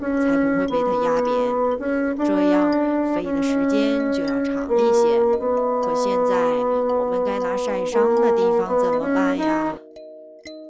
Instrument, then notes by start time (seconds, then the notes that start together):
bassoon
0.00 C#4
0.69 B3
1.79 C#4
2.17 D4
3.23 C#4
4.68 A#3
5.39 B3
7.92 A#3
8.67 B3
9.00 C#4
9.37 D#4